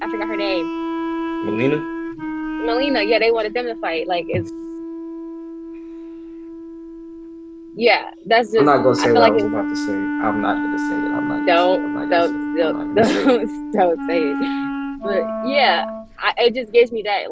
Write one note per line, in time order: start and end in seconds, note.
0.00 2.14 E4
2.15 3.19 D#4
3.19 8.55 E4
8.56 13.92 D4
13.93 14.98 C#4
14.98 16.05 A3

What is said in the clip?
I forgot her name. Melina. Melina, yeah, they wanted them to fight. Like it's yeah, that's just. I'm not gonna say what like I was about to say. I'm not gonna say it. I'm not. Don't I'm not don't don't don't, don't say it. But yeah, I, it just gives me that